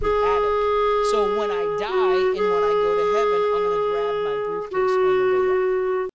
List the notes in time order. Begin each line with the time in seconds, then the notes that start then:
0.01 G#4
1.89 F#4
2.35 G#4
4.71 F#4